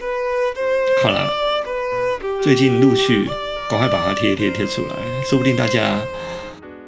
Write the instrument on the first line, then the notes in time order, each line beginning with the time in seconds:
violin
0.00 B4
0.55 C5
1.09 D5
1.65 B4
2.21 G4
3.26 D5
4.37 C5